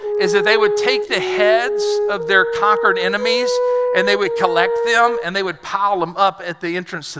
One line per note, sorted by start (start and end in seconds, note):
0.00 1.05 G#4
1.08 1.61 F#4
1.61 2.13 G#4
2.16 3.18 A#4
3.18 4.22 B4
4.22 5.28 A#4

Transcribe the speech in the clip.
is that they would take the heads of their conquered enemies and they would collect them and they would pile them up at the entrance to